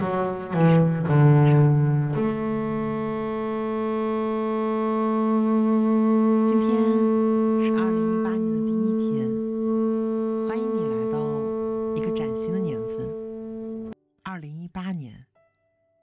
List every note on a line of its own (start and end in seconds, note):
0.00 0.53 F#3
0.53 1.07 E3
1.08 2.15 D3
2.15 13.93 A3